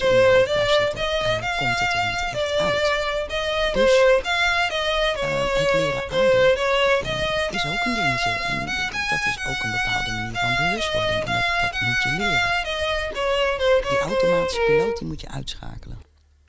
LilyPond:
\new Staff \with { instrumentName = "violin" } { \time 4/4 \tempo 4 = 128 c''4 d''4 dis''4 f''4~ | f''4 d''2 dis''4 | c''4 f''4 dis''4 cis''4~ | cis''4 c''4 cis''4 dis''4 |
f''2~ f''8 fis''8 gis''4 | fis''2 f''4 dis''4 | f''4 fis''4 f''4 dis''4 | cis''4 c''8 cis''8 c''4 ais'4 | }